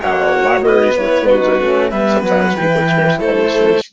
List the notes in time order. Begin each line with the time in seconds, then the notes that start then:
0.00 A#3 F#4 C#5 F#5
0.61 B3 D#5
0.67 B4
0.96 E4 C#5
1.28 D#4 F#4 B4
1.60 A3 C#4
1.89 G3 B3 B4 E5
2.22 F#3 F#5
2.56 E3 E4 G5
3.19 A3 A4 C5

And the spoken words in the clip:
how libraries were closing. Sometimes people experiencing homelessness